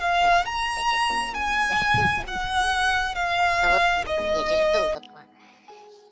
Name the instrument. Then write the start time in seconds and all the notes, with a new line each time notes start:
violin
0.00 F5
0.45 A#5
1.34 G#5
2.27 F#5
3.15 F5
4.06 D#5